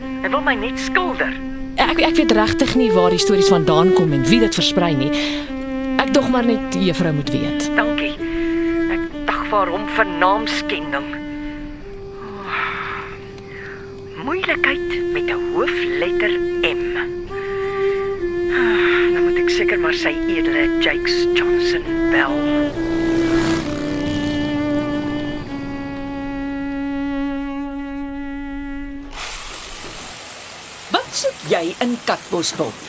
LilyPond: \new Staff \with { instrumentName = "viola" } { \time 4/4 \tempo 4 = 66 c'2 e'4 a'8 g'8 | fis'8 e'8 d'4 c'2 | d'4 e'4 d'2~ | d'4 g'2. |
f'2. g'4 | f'2 e'4 f'4 | e'8 d'8 e'4 d'2 | cis'1 | }